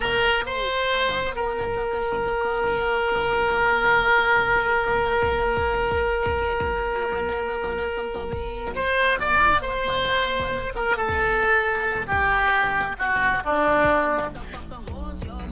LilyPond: \new Staff \with { instrumentName = "oboe" } { \time 4/4 \tempo 4 = 134 ais'4 c''2 ais'4~ | ais'1~ | ais'1~ | ais'1~ |
ais'2.~ ais'8 c''8~ | c''8 d''4 c''2~ c''8 | ais'8 a'2~ a'8 g'4~ | g'4 fis'4 d'2 | }